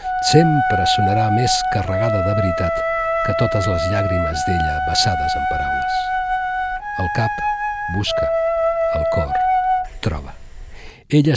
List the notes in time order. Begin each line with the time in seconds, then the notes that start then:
0.00 F#5
1.85 E5
4.31 F#5
6.79 G#5
8.06 E5
9.25 F#5